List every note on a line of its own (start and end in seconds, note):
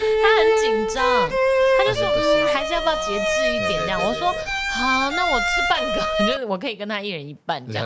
0.00 0.95 A4
0.97 1.29 B4
1.29 1.93 C5
1.94 2.57 D5
2.57 4.45 D#5
4.45 5.09 G5
5.10 5.74 F5
5.74 6.37 D#5